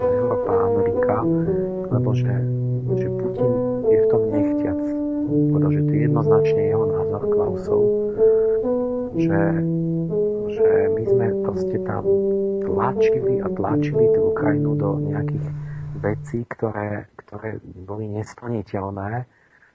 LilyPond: \new Staff \with { instrumentName = "tuba" } { \time 4/4 \tempo 4 = 125 b4 ais4 b8 e8 fis4 | b,2 fis4 b4 | a4 d'2 d4~ | d4 a2 gis8 fis8 |
gis4 a4 b4 e4~ | e4 gis4 a4 g4 | fis4 g2 a8 g8 | fis8 d8 a4 d2 | }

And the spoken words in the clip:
Európa a Amerika, lebo že, že Putin je v tom nechtiac. Povedal, že to je jednoznačne jeho názor Klausov, že, že my sme proste tam tlačili a tlačili tú Ukrajinu do nejakých vecí, ktoré, ktoré boli nesplniteľné